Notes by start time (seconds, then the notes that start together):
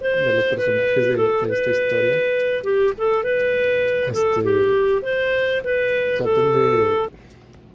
0.00 C5
0.58 B4
1.16 A4
1.48 B4
2.63 G4
2.97 A4
3.23 B4
4.13 A4
4.43 G4
5.02 C5
5.64 B4
6.23 A4